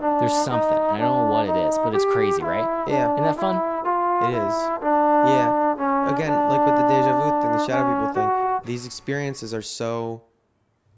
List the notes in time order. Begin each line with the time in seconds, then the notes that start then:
0.00 D4
0.50 D#4
0.98 D4
1.46 D#4
1.93 G4
2.41 E4
2.89 D4
3.36 E4
3.84 F4
4.32 E4
4.81 D4
5.76 C#4
6.25 D4
7.69 C#4
8.14 F#4